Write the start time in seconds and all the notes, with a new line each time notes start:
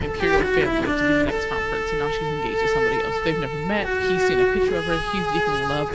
0.01 A4
0.20 G4
0.42 F#4
0.63 E4
0.85 D4
1.29 A4
3.84 F#4
4.68 G#4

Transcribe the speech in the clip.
imperial family to be the next crown prince. So now she's engaged to somebody else. They've never met. He's seen a picture of her. He's deeply in love.